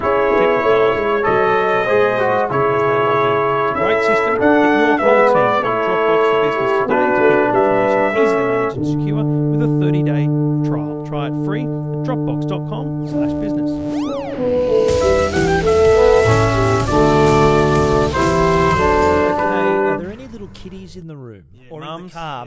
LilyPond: <<
  \new Staff \with { instrumentName = "trumpet" } { \time 4/4 \tempo 4 = 96 cis''2 dis''2 | cis''2 e''4 fis''4 | e''8 d''8 cis''2 b'4 | e''2 fis''2~ |
fis''1~ | fis''1 | e''8 fis''16 g''16 e''2 d''4~ | d''4 c''2 b'4 | }
  \new Staff \with { instrumentName = "horn" } { \time 4/4 gis'4 cis''2 c''4 | gis'2 a'2 | b'4 a'4. g'8 fis'4 | b'4 a'2.~ |
a'1~ | a'2. b'4~ | b'8 g'8 a'4. g'8 fis'4~ | fis'4 g'4 a'4 g'4 | }
  \new Staff \with { instrumentName = "trombone" } { \time 4/4 e'2 a'4 gis'8 fis'8 | e'2. d'4 | b4 e'2 d'4~ | d'4 cis'4 d'2~ |
d'1~ | d'1~ | d'4. b8 cis'4 a4~ | a4 e'4 d'2 | }
  \new Staff \with { instrumentName = "tuba" } { \time 4/4 cis'8 b8 a8 gis8 fis4 gis4 | cis2 cis'4 d'4 | gis4 a2 b8 a8 | g4 a4 d2~ |
d1~ | d4 d'4. cis'8 b8 a8 | g8 e8 a4 a,4 d4~ | d4 e4 fis4 g4 | }
>>